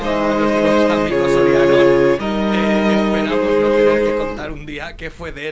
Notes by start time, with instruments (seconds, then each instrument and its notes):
0.00 cello G#3, viola D#4, violin C5 D#5
1.09 cello C#3, viola F4, violin G#4 C#5
2.18 cello G3, viola D#4, violin A#4 D#5
3.27 cello G#3, violin G#4 C5